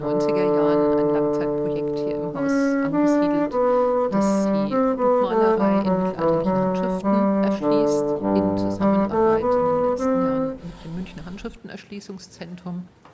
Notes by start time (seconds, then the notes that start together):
0.00 D3
2.32 C#4
2.90 D4
3.50 B3
4.10 G3
4.69 C4
4.96 B3
5.29 A3
5.57 G3
5.83 F#3
6.17 E3
6.43 F#3
7.02 G3
7.59 D3
8.19 G2
8.79 G3
9.11 A3
9.40 B3
9.97 C4